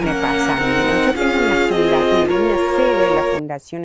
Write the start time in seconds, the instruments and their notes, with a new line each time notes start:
0.00 cello A#3, viola C#4, violin A#4 F#5
0.57 cello C4, viola D#4
1.14 cello C#4, viola F4, violin G#4 F5
1.69 cello C4, violin D#5
2.27 cello A#3, violin A#4 C#5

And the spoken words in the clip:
me pasa a mí, ¿no? Yo tengo una, funda eh, una sede de la fundación